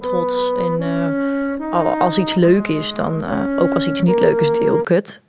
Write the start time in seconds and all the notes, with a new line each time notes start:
0.00 B3
0.78 C#4
1.58 D#4
2.41 G#3
3.25 C#4
4.06 A#3